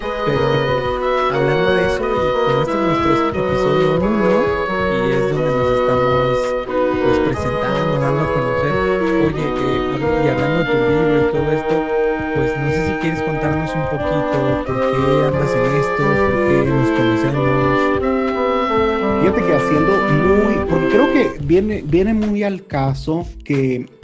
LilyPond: <<
  \new Staff \with { instrumentName = "oboe" } { \time 4/4 \tempo 4 = 90 dis''4. e''8 fis''4 dis''4 | e''4 dis''4 cis''2 | dis''2 b'4 dis''4 | cis''2 dis''4 f''4~ |
f''4 g''2.~ | g''2 dis''4 d''4~ | d''4 c''4 d''4 e''4~ | e''4 d''2 c''4 | }
  \new Staff \with { instrumentName = "horn" } { \time 4/4 b'2 cis''4 b'4~ | b'8 ais'8 b'2 ais'4 | b'2 fis'4 b'4~ | b'4 ais'4 fis'4 b'4 |
ais'1~ | ais'8 c''8 d''4 c''2 | b'4 a'4 g'2 | a'2 g'2 | }
  \new Staff \with { instrumentName = "viola" } { \time 4/4 gis'4 fis'2. | e'4 fis'4 gis'4 fis'4~ | fis'2 dis'4 gis'4~ | gis'4 fis'8 e'8 dis'2 |
d'4 dis'2.~ | dis'4 d'4 g'4 gis'4 | g'8 f'8 e'4 d'4 c'4~ | c'2 b4 e'4 | }
  \new Staff \with { instrumentName = "bassoon" } { \time 4/4 gis8 ais8 b4 ais4 b8 ais8 | gis4 fis4 e4 fis4 | b,2 b8 ais8 gis8 fis8 | e4 fis4 b,4 ais8 gis8 |
ais4 dis2. | dis'4 b4 c'4 f4 | g4 a4 b4 c'8 b8 | a8 g8 f4 g4 c4 | }
>>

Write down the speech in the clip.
Pero hablando de eso y como este es nuestro episodio 1 y es donde nos estamos pues presentando, dando a conocer, oye, eh, y hablando de tu libro y todo esto, pues no sé si quieres contarnos un poquito por qué andas en esto, por qué nos conocemos. Fíjate que haciendo muy, porque creo que viene, viene muy al caso que